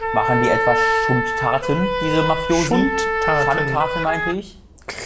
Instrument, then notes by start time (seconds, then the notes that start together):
oboe
0.00 A4
1.61 B4
2.71 A4
3.78 B4
4.07 G#4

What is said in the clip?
Machen die etwas Schundtaten, diese Mafiosi? Schundtaten. Schandtaten meinte ich.